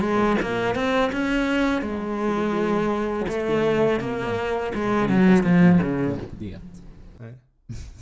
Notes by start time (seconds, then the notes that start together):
0.00 G#3
0.41 A#3
0.75 C4
1.12 C#4
1.81 G#3
3.28 A3
4.00 A#3
4.74 G#3
5.09 F#3
5.43 F3
5.81 C#3